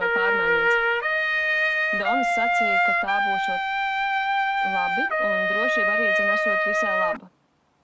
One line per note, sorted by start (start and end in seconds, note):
0.00 1.01 A#4
1.01 2.03 D#5
2.04 3.06 F5
3.07 5.10 G5
5.10 7.14 D#5